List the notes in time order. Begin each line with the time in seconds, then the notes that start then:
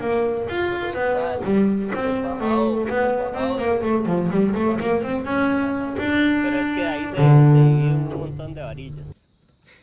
0.00 A#3
0.48 F4
0.94 B3
1.44 G3
1.94 C4
2.40 A3
2.89 B3
3.34 C4
3.57 A#3
3.82 A3
4.05 F3
4.30 G3
4.55 A3
4.80 A#3
5.03 C4
5.24 C#4
5.97 D4
7.17 D3